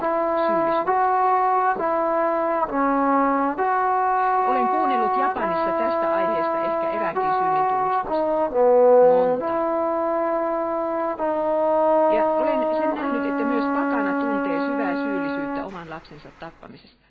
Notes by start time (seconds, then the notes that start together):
0.00 E4
0.86 F#4
1.78 E4
2.68 C#4
3.57 F#4
5.38 E4
7.15 F#4
8.08 D#4
8.50 B3
9.39 E4
11.17 D#4
12.99 C#4